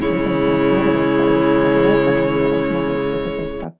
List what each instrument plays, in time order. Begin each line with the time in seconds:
0.00 cello C#3, viola G#3, violin E4 C#5